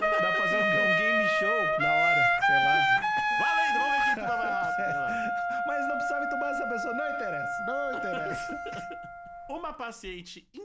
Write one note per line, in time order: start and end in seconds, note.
0.01 1.79 D#5
1.79 2.39 F5
2.41 3.01 G5
3.01 4.17 G#5
4.17 9.72 F5